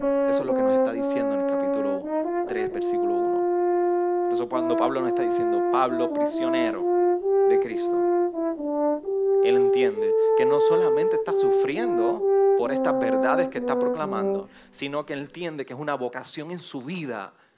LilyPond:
\new Staff \with { instrumentName = "horn" } { \time 4/4 \tempo 4 = 133 cis'4 c'4 cis'2~ | cis'8 dis'8 f'8 fis'8 f'2~ | f'2 e'4 f'4~ | f'4 e'8 d'8 e'4 f'4 |
g'4 f'4. e'8 d'4 | g'2 a'2~ | a'4 g'4 f'4 g'4 | c'2 b4 g4 | }